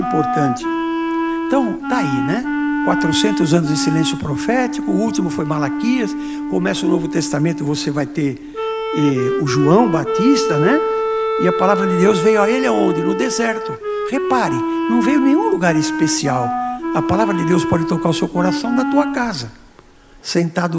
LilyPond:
\new Staff \with { instrumentName = "clarinet" } { \time 4/4 \tempo 4 = 100 b4 e'2 cis'4 | d'2 cis'4 d'4~ | d'1~ | d'2~ d'16 a'4 g'8 fis'16~ |
fis'16 e'8 a'2.~ a'16~ | a'2. gis'8 fis'8 | e'2 dis'4 b4 | e'2~ e'8 d'8 cis'4 | }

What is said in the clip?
importante. Então, está aí, né? 400 anos de silêncio profético, o último foi Malaquias, começa o Novo Testamento, você vai ter eh, o João Batista, né? E a palavra de Deus veio a ele aonde? No deserto. Repare, não veio nenhum lugar especial. A palavra de Deus pode tocar o seu coração na tua casa. Sentado